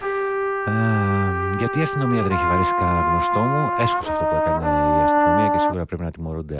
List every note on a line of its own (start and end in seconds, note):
0.01 2.30 G4
2.30 4.03 F4
4.03 4.61 D#4
4.62 5.74 D4